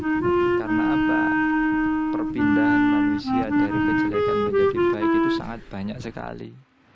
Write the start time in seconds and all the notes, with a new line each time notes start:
0.00 D#4
0.20 F4
0.63 D#4
2.34 D4
3.23 C4
3.47 D4
3.67 D#4
4.10 G#4
4.50 G4
4.73 F4
4.97 E4